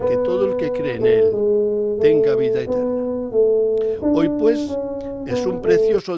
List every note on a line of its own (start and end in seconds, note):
0.00 0.98 B3
1.00 1.32 A3
1.32 1.98 G#3
1.98 2.65 A3
2.67 3.31 B3
3.31 3.98 A3
4.02 4.67 D4
4.67 5.29 C#4
5.29 5.62 B3
5.64 5.97 A3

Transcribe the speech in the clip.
que todo el que cree en Él tenga vida eterna. Hoy pues es un precioso